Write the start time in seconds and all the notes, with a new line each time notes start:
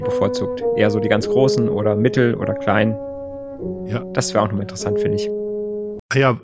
0.00 B3
0.60 A#3
1.22 G#3
2.38 C#4
3.62 F#3
4.78 G#3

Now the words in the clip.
bevorzugt. Eher so die ganz großen oder mittel oder klein. Ja. Das wäre auch nochmal interessant, finde ich. Ja,